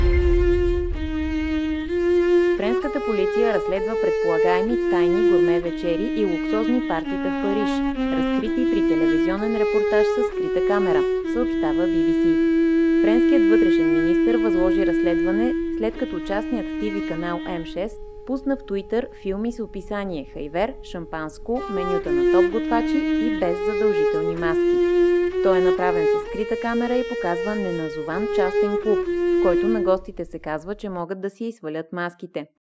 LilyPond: \new Staff \with { instrumentName = "viola" } { \time 4/4 \tempo 4 = 64 f'4 dis'4 f'8. fis'16 gis'4 | a'4 f'4 dis'4. cis'8~ | cis'8 c'8 e'4 gis'4 fis'4 | e'1~ |
e'4 dis'2 gis'4~ | gis'2. g'8 f'8 | dis'4 gis'4 f'4 fis'8 gis'8 | ais'2 gis'8. fis'16 f'4 | }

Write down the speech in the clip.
Френската полиция разследва предполагаеми тайни гурме вечери и луксозни партита в Париж, разкрити при телевизионен репортаж с скрита камера, съобщава BBC. Френският вътрешен министр възложи разследване, след като частният ТВ канал М6 пусна в Туитър филми с описание хайвер, шампанско, менюта на топ готвачи и без задължителни маски. Той е направен с скрита камера и показва неназован частен клуб, който на гостите се казва, че могат да си изсвалят маските.